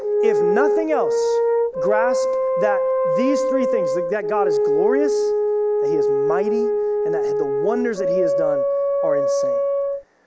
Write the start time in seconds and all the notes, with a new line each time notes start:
0.00 G#4
0.88 A#4
1.73 C5
4.19 G#4
7.94 C#5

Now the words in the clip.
if nothing else, grasp that these three things that God is glorious, that he is mighty, and that the wonders that he has done are insane.